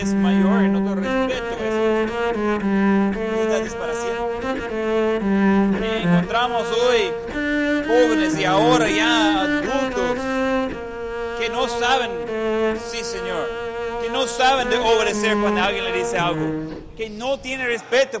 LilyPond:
\new Staff \with { instrumentName = "cello" } { \time 4/4 \tempo 4 = 115 g2 c'8 ais8 a4 | ais8 gis8 g4 a4 ais4~ | ais8 c'16 ais16 a4 g4 a8 f8 | ais2 d'4 dis'4 |
dis4 dis'4 d'8 c'8 b8 c'8~ | c'8 ais2. a8~ | a8 ais2.~ ais8 | b8 ais8 gis4 ais4 dis4 | }